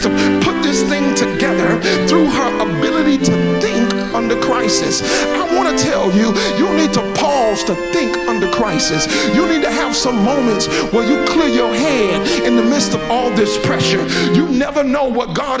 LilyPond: <<
  \new Staff \with { instrumentName = "violin" } { \time 4/4 \tempo 4 = 132 g'4. a'8 b'4 c''4 | d''8 c''8 b'4 c''4 d''4~ | d''4 c''2 d''4 | e''4 d''2. |
ais''4 a''2 g''4 | f''2 dis''2 | f''4 d''4 dis''4 d''4 | dis''4 c''2 gis'4 | }
  \new Staff \with { instrumentName = "violin" } { \time 4/4 d'4 e'8 fis'8 g'2 | a'4 e'2 a'4 | g'1~ | g'8 a'8 b'2. |
c''2~ c''8 d''8 dis''4 | c''4 ais'2. | c''4 ais'2.~ | ais'4 gis'4 g'4 f'4 | }
  \new Staff \with { instrumentName = "viola" } { \time 4/4 b4 c'4 d'4 e'4 | d'2 c'2 | b4 e'2 d'4 | c'4 g'2.~ |
g'4 f'2 dis'4~ | dis'4 d'4 g'2 | f'2 g'4 f'4 | dis'2 c'2 | }
  \new Staff \with { instrumentName = "cello" } { \time 4/4 g,4 g2 fis8 e8 | fis4 gis4 a8 g8 f4 | g4 c2 b4 | c'4 g2. |
e'4 f'2 c'8 ais8 | gis4 ais4 dis2 | a4 ais4 dis8 g8 ais8 gis8 | g8 dis8 gis4 e4 f4 | }
>>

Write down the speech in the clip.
to put this thing together through her ability to think under crisis. I want to tell you, you need to pause to think under crisis. You need to have some moments where you clear your head in the midst of all this pressure. You never know what God